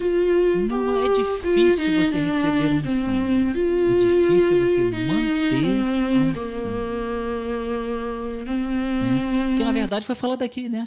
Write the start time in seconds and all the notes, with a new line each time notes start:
0.00 F4
0.70 G4
1.44 F4
1.77 D#4
2.11 D4
2.84 C4
3.54 F4
4.92 D#4
5.62 C4
6.35 A#3
8.46 C4